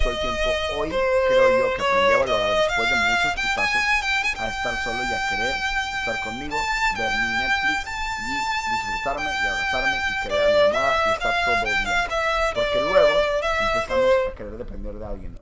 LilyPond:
\new Staff \with { instrumentName = "violin" } { \time 4/4 \tempo 4 = 134 dis''2 c''2 | cis''4 dis''4 f''4. g''8 | gis''4 g''8 gis''16 g''2~ g''16~ | g''2~ g''8 a''4 g''8~ |
g''4. a''2~ a''8~ | a''8 g''2~ g''8 d''4 | e''4 f''4 g''8 f''8 e''4 | d''2 e''4 c''4 | }